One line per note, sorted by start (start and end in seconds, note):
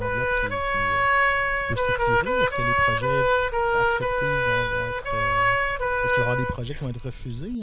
0.00 0.50 B4
0.50 1.76 C#5
1.76 1.98 B4
1.98 2.23 A#4
2.25 2.50 B4
2.50 3.01 C#5
3.01 3.51 B4
3.52 4.00 A#4
4.00 5.01 B4
5.04 5.79 C#5
5.79 6.55 B4